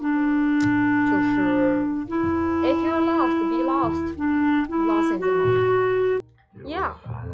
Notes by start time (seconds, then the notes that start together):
0.00 D4
2.07 E4
4.15 D4
4.68 E4
5.18 F#4